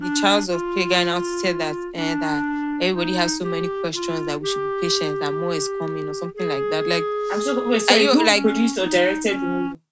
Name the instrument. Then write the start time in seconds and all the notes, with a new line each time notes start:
clarinet
0.00 D4
0.49 F4
1.95 D4
2.92 D#4
3.41 G4
3.93 F4
4.40 G4
6.34 G#4
8.30 C#4
8.77 D#4
9.25 C#4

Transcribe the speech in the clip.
The Charles of Play guy now said that uh, that everybody has so many questions that we should be patient that more is coming or something like that. Like I'm so wait, sorry, you, who like- produced or directed the movie?